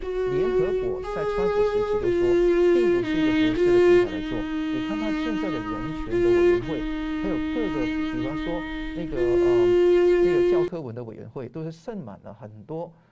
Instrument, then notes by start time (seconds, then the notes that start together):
viola
0.02 F#4
1.03 G#4
2.03 F4
3.03 D#4
3.56 F4
4.06 D#4
6.10 F4
6.61 D#4
9.16 F4